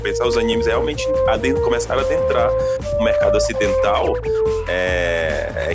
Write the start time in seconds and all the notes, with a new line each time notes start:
0.00 A#4
0.95 C5
1.39 A#4
1.89 C5
2.83 D5
3.52 C5
3.99 B4
4.22 A4